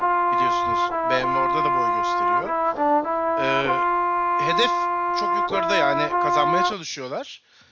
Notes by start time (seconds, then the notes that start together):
0.00 F4
0.90 E4
1.21 F4
2.44 E4
2.75 D4
3.03 E4
3.67 F4
5.52 E4
6.11 F4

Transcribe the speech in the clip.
biliyorsunuz BMW orada da boy gösteriyor. Hedef çok yukarıda yani kazanmaya çalışıyorlar.